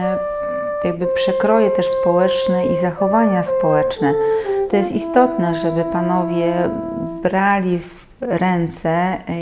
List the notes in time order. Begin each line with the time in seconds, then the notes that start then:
0.00 D5
1.00 C5
2.97 D5
3.46 C5
3.96 A4
4.44 G4
4.71 F4
4.91 E4